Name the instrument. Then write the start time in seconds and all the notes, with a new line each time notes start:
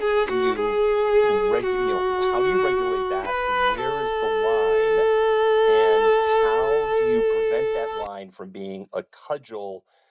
violin
0.00 G#4
0.28 F#4
0.56 G#4
1.62 F#4
3.25 B4
3.77 A4